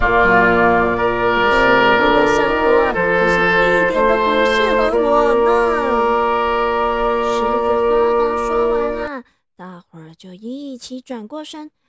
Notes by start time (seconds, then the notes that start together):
0.00 A#2 A#3 F4 D5
0.97 F4 A#4
1.48 C3
1.97 D3
2.46 D#3
2.93 F3 A4 C5
3.93 A3 C5
4.90 A#3 A#4 D5